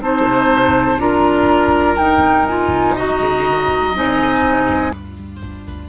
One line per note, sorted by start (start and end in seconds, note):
0.00 0.98 C4
0.00 0.98 D#4
0.00 1.02 C5
0.00 0.99 A5
0.98 1.96 D4
0.98 1.97 F4
0.98 2.95 A#4
0.98 1.96 A#5
1.96 3.94 D#4
1.96 2.48 D#4
1.96 2.45 G5
2.46 2.96 F4
2.46 2.95 G#5
2.95 3.94 F#4
2.95 4.92 D#5
2.95 3.95 A#5
3.94 4.93 C4
3.94 4.92 D#4
3.94 4.93 G#5